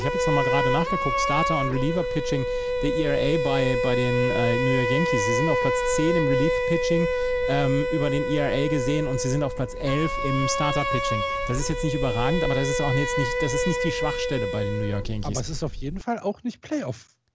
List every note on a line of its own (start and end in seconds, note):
0.00 0.85 B4
0.85 1.71 C#5
1.73 9.86 B4
9.86 11.58 C#5
11.58 15.01 B4